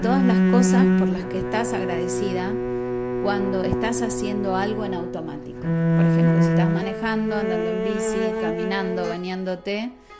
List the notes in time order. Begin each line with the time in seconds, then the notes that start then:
0.00 F#3
1.22 B2
5.63 E3
6.80 A3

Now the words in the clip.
todas las cosas por las que estás agradecida cuando estás haciendo algo en automático. Por ejemplo, si estás manejando, andando en bici, caminando, bañándote,